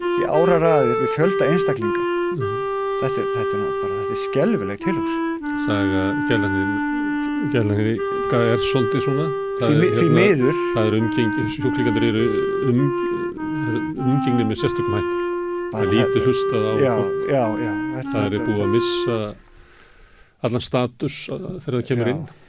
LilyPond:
\new Staff \with { instrumentName = "clarinet" } { \time 4/4 \tempo 4 = 100 f'8 g'8 a'4 g'4 f'4 | g'1 | e'4 d'2.~ | d'4~ d'16 g'2~ g'8.~ |
g'16 gis'4 f'4 dis'4 d'8.~ | d'16 g'4 f'4 dis'4 c'8.~ | c'16 f'2 g'4.~ g'16~ | g'4 dis'4 cis'8 dis'8 f'4 | }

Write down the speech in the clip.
í ára raðir við fjölda einstaklinga þetta er, þetta er bara, þetta er skelvileg tilhús Saga gælanin er svolítið svona? Því, hérna, því miður. það er umgeng, sjúklingandir eru um, umgengni með sérstökum hætti. Bara það lítur hlustað á já, já, já, það er búið að missa allan status þegar það kemur inn.